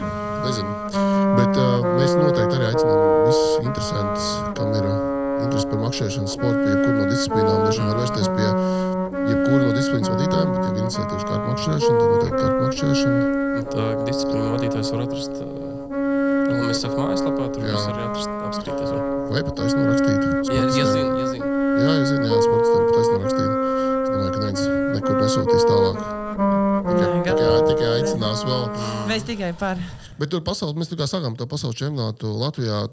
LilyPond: \new Staff \with { instrumentName = "bassoon" } { \time 4/4 \tempo 4 = 66 gis4 g4 f4 dis4 | gis4 cis2 cis'4 | a8 gis8 fis4 cis'4 fis4 | gis4 ais8 c'8 cis'4 cis4~ |
cis4. cis'4 cis4 gis8~ | gis8 cis4 cis'4 c'4 cis'8~ | cis'8 ais4 c'4. cis'8 c'8 | ais8 gis8 g8 f8 dis4 gis4 | }